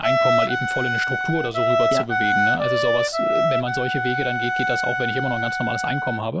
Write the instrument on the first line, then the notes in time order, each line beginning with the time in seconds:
clarinet
0.02 E5
0.48 F#5
1.53 E5
2.08 F#5
2.58 D5
3.11 E5
3.65 F#5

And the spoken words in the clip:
Einkommen mal eben voll in eine Struktur oder so rüber ja. zu bewegen. Ne? Also sowas, wenn man solche Wege dann geht, geht das auch, wenn ich immer noch ein ganz normales Einkommen habe.